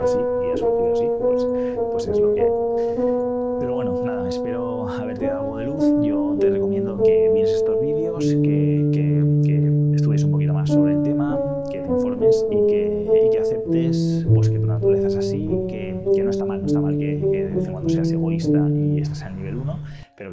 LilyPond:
\new Staff \with { instrumentName = "tuba" } { \time 4/4 \tempo 4 = 101 b4 ais4 b4 ais8 gis8 | ais4 b2.~ | b8. cis'4 d'4 g4 a16~ | a4.~ a16 d2~ d16~ |
d2 d'4 cis'4 | b8 a8 gis4 a4 e4 | a,4 g4 fis4 g4 | d4 g8 fis8 e4 d4 | }